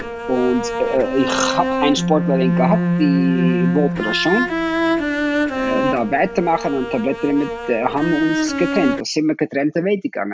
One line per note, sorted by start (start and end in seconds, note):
0.00 1.00 A#3
1.01 1.96 C4
1.96 3.96 F3
3.99 4.49 F4
4.49 4.99 E4
4.99 5.49 D4
5.49 5.97 C4
5.97 7.97 A#3
7.98 8.47 D#4
8.47 8.97 C#4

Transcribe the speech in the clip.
Und äh, ich habe eine Sportlerin gehabt, die wollte das schon. Äh, da weitermachen und Tabletten mit, äh, haben wir uns getrennt. Da sind wir getrennte Wege gegangen.